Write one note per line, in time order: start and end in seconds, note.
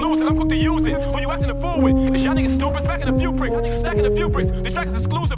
0.00 0.87 D#4
0.87 1.74 C#4
1.75 2.59 C4
2.59 3.02 C#4
3.06 3.46 C4
3.46 3.90 A#3
3.90 4.33 G#3
4.35 5.21 F#3